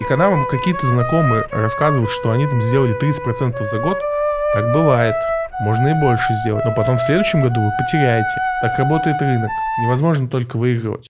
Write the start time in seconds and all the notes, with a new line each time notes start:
0.00 B4
0.72 C#5
0.97 D#5
1.50 C#5
2.01 B4
3.51 C#5
4.00 D5
4.97 E5
5.50 F#5
6.51 E5
7.47 F#5
9.46 A5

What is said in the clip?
И когда вам какие-то знакомые рассказывают, что они там сделали 30% за год, Так бывает. Можно и больше сделать. Но потом в следующем году вы потеряете. Так работает рынок. Невозможно только выигрывать.